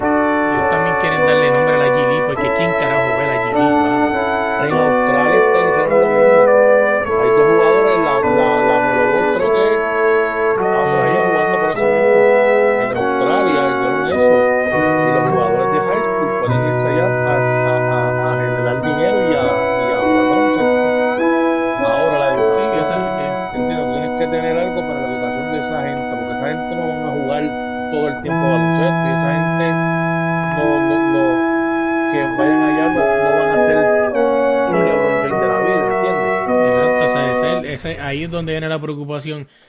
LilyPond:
<<
  \new Staff \with { instrumentName = "trumpet" } { \time 4/4 \tempo 4 = 51 d''2 e''4 fis''4 | d''4 e''8 d''8 cis''4 b'4 | cis''4 dis''4 e''4 fis''4 | dis''4 cis''4 b'2 |
fis''2 gis''4 fis''4~ | fis''1 | gis''1~ | gis''4 fis''8 e''8 dis''8 e''8 dis''4 | }
  \new Staff \with { instrumentName = "horn" } { \time 4/4 a'4 b'4 a'2 | b'2 a'4. gis'8 | a'2 gis'4 fis'4~ | fis'8 b'8 ais'4 fis'2 |
b'2~ b'8 cis''4. | b'1~ | b'1 | e''8 dis''8 cis''8 b'8 ais'4 b'4 | }
  \new Staff \with { instrumentName = "trombone" } { \time 4/4 fis'2 e'4 d'8 e'8 | fis'4 b4 e'4 d'4 | e'4 fis'4 b4 cis'4 | b8 fis'4 e'8 dis'2~ |
dis'8 e'8 fis'8 dis'8 e'2 | dis'1 | e'2.~ e'8 fis'8 | gis'4 cis'4 fis'2 | }
  \new Staff \with { instrumentName = "tuba" } { \time 4/4 d'8 cis'8 b4 cis'4 d'8 cis'8 | b8 a8 gis4 a4 b4 | a4 fis4 gis4 ais4 | b8 dis8 fis4 b,2 |
b8 cis'8 dis'8 b8 e'8 cis'8 a8 fis8 | b1 | e2 e'4. dis'8 | cis'8 b8 ais8 gis8 fis4 b4 | }
>>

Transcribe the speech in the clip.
ellos también quieren darle nombre a la Gili, porque quién carajo ve a la Gili, vamos. En Australia están, hicieron lo mismo. Hay dos jugadores, la, la, la Melo Ball creo que es, estaba por Ujú. allá jugando por eso mismo. En Australia hicieron eso. Y los jugadores de high school pueden irse allá a, a, a, a generar dinero y a, y a jugar baloncesto. Ahora la educación. Sí, que esa- que- Entiendo, tú tienes que tener algo para la educación de esa gente, porque esa gente no van a jugar todo el tiempo baloncesto y esa gente no, no, no, que vayan allá no, no van a ser un LeBron James de la vida, ¿entiendes? Exacto, o sea, ese, ese- ahí es donde viene la preocupación